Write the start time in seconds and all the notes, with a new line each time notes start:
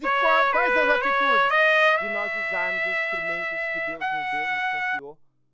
0.03 C#5
0.52 B4
1.01 C#5
1.50 D#5
1.97 E5
4.00 F#5